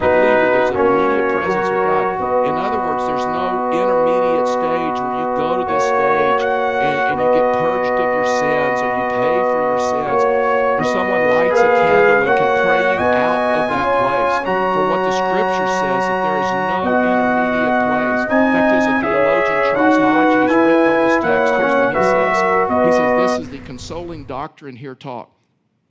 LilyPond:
<<
  \new Staff \with { instrumentName = "trumpet" } { \time 4/4 \tempo 4 = 82 b'4 cis''2 dis''4~ | dis''2.~ dis''8. cis''16~ | cis''8. fis''4 dis''2~ dis''16~ | dis''4.~ dis''16 cis''4 dis''4 f''16~ |
f''8. fis''4 gis''2 ais''16~ | ais''2. fis''4~ | fis''4 gis''4 e''4 fis''4 | gis''4 fis''4 e''4 dis''4 | }
  \new Staff \with { instrumentName = "horn" } { \time 4/4 fis'2 ais'4 b'4~ | b'2.~ b'8. cis''16~ | cis''4.~ cis''16 b'2~ b'16~ | b'4.~ b'16 cis''4 b'4~ b'16~ |
b'8. cis''4 dis''4 cis''4~ cis''16~ | cis''2. dis''4~ | dis''2 cis''4. b'8~ | b'4 cis''4 b'8 ais'8 b'4 | }
  \new Staff \with { instrumentName = "trombone" } { \time 4/4 dis'4 cis'4 fis'2~ | fis'1~ | fis'1~ | fis'2.~ fis'8. gis'16~ |
gis'8. fis'2 f'4 fis'16~ | fis'1~ | fis'4 dis'4 gis'4 fis'4 | e'4. cis'8 fis'2 | }
  \new Staff \with { instrumentName = "tuba" } { \time 4/4 b4 ais4 fis4 b4~ | b2.~ b8. ais16~ | ais4.~ ais16 b2~ b16~ | b4.~ b16 ais4 b4 ais16~ |
ais16 gis8 ais4 b4 cis'4 fis16~ | fis2. b4~ | b4 c'4 cis'4 dis'4 | e'4 ais4 fis4 b4 | }
>>